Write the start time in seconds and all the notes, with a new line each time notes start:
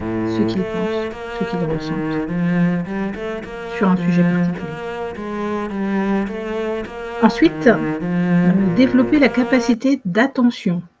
0.00 A2
0.57 A3
1.11 A#3
1.73 D#3
2.28 F3
2.85 G3
3.14 A3
3.44 A#3
3.97 F3
4.58 A#3
5.16 G#3
5.70 G3
6.27 A3
6.86 A#3
7.44 D#3
8.00 F3
8.57 A#2
9.17 A#3